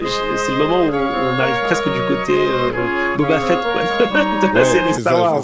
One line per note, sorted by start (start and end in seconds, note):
0.00 0.91 G#3
0.00 1.35 G#4
0.00 0.92 C5
0.00 0.90 D#5
0.90 1.12 C#4
0.90 2.27 C#5
0.90 1.81 F5
1.12 1.34 C4
1.36 1.61 A#3
1.36 2.27 A#4
1.61 1.83 G#3
1.81 2.27 F#3
1.81 2.72 D#5
2.27 2.73 G#3
2.27 2.48 G#4
2.27 2.72 C5
2.48 2.70 F#4
2.72 3.18 C#3
2.72 3.18 F4
2.72 3.18 G#4
2.72 3.20 C#5
3.18 3.40 C#4
3.18 3.64 G#4
3.18 4.54 C#5
3.18 4.11 F5
3.40 3.62 C4
3.62 3.85 A#3
3.62 4.10 A#4
3.88 4.09 G#3
4.09 4.54 G3
4.09 4.98 D#4
4.09 4.55 A#5
4.54 4.78 G#3
4.54 4.98 C5
4.54 4.98 G#5
4.78 4.98 F3